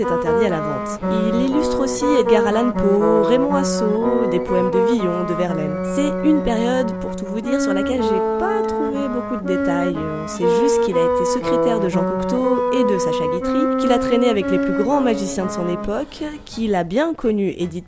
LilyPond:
\new Staff \with { instrumentName = "bassoon" } { \time 4/4 \tempo 4 = 121 b8 ais8 gis4 fis4 b,4 | b8 ais8 gis8 fis8 e4 fis4 | b,4 b8 ais8 gis4 fis4~ | fis2. cis'4 |
a2 gis4 cis'4 | gis4 ais4 b4 e4 | fis4 b2 c'4~ | c'4 cis'4 cis4 gis4 | }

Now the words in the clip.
est interdit à la vente. Il illustre aussi Edgar Allan Poe, Raymond Asso, des poèmes de Villon, de Verlaine. C'est une période, pour tout vous dire, sur laquelle j'ai pas trouvé beaucoup de détails. On sait juste qu'il a été secrétaire de Jean Cocteau et de Sacha Guitry, qu'il a traîné avec les plus grands magiciens de son époque, qu'il a bien connu Edith